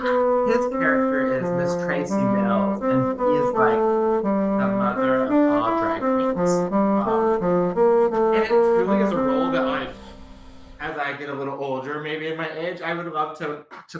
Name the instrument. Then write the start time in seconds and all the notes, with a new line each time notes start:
bassoon
0.00 B3
0.70 C4
1.39 F3
2.08 G3
2.79 C4
3.17 B3
3.52 A3
4.22 G3
4.94 C4
5.28 D4
5.64 E4
5.99 C4
6.35 F3
6.70 G3
7.04 A3
7.40 F3
7.74 A#3
8.10 A3
8.48 A#3
8.85 G3
9.13 C4